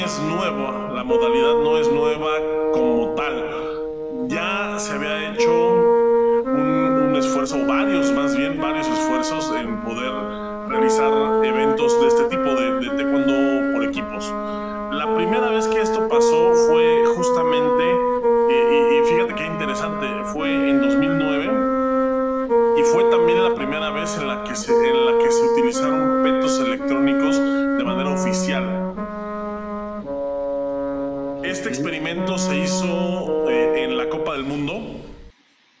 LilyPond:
\new Staff \with { instrumentName = "bassoon" } { \time 4/4 \tempo 4 = 56 gis4 ais4 dis2 | gis4 ais4 c'4 cis'4 | dis'4 gis4 a4 ais8 c'8 | cis'4 gis4 a4 ais4 |
b4 ais4 gis4 cis'4 | c'4 ais4 gis4 ais4 | c'4 cis'4 fis4 gis4 | cis2 fis4 dis4 | }